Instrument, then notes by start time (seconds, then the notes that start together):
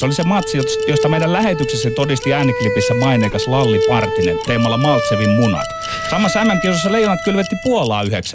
violin
0.01 A4
2.21 B4
3.33 A4
4.45 D5
5.56 E5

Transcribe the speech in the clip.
Se oli se matsi, josta meidän lähetyksessä todisti ääniklipissä maineikas Lalli Partinen teemalla Maltsevin munat. Samassa MM-kisossa leijonat kylvetti Puolaa 9-1.